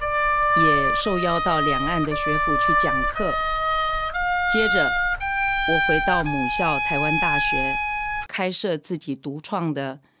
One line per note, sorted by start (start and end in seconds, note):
0.00 1.03 D5
1.03 2.06 D#5
2.10 3.13 D5
3.14 4.13 D#5
4.13 5.16 F5
5.20 6.23 G5
6.25 8.26 G#5